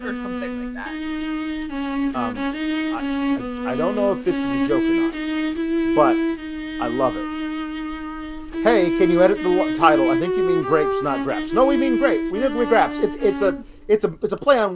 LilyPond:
\new Staff \with { instrumentName = "viola" } { \time 4/4 \tempo 4 = 141 b2 dis'2 | cis'4 b8 cis'8 dis'4 cis'4 | b2 cis'4 e'4 | dis'4 e'2 dis'4~ |
dis'1 | e'2 dis'4 e'4 | fis'4 g'4 cis'8 dis'8 e'4~ | e'4 d'2 cis'4 | }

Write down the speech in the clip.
or something Mhm. like that. um I, I I don't know if this is a joke or not, but I love it. Hey, can you edit the title? I think you mean grapes, not graps. No, we mean grape. We know we graps. It's it's a it's a it's a play on